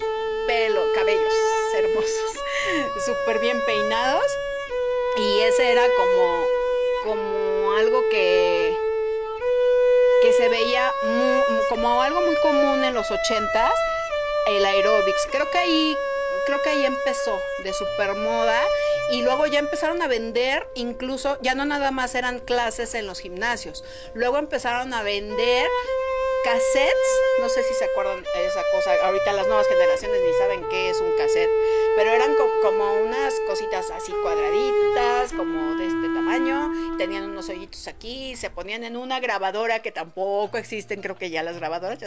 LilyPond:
\new Staff \with { instrumentName = "violin" } { \time 4/4 \tempo 4 = 51 a'2 cis''2 | b'2 a'2 | b'4 cis''4 d''4 e''4 | d''4 cis''2 d''4~ |
d''4 c''2.~ | c''4. b'8 c''2 | d''4 c''8 b'8 a'2~ | a'4 gis'4 e'2 | }